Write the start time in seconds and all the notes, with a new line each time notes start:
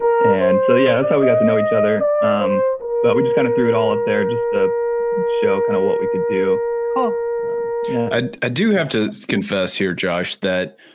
0.00 A#4
0.38 C5
1.01 D5
1.20 D#5
1.99 D5
2.39 C5
2.80 A#4